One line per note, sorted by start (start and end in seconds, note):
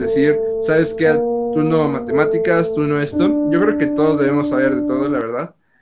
0.00 1.03 A3
1.03 2.06 A#3
2.06 3.11 A3
3.12 5.21 D4